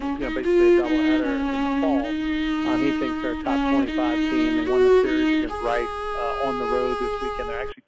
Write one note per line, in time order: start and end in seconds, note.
0.00 0.19 C#4
0.21 0.42 D#4
0.44 0.83 F4
0.83 1.22 D#4
1.22 2.03 C#4
2.03 3.44 D#4
3.44 3.85 C#4
3.87 4.66 D#4
4.66 5.04 F#4
5.04 5.45 D#4
5.49 7.72 G#4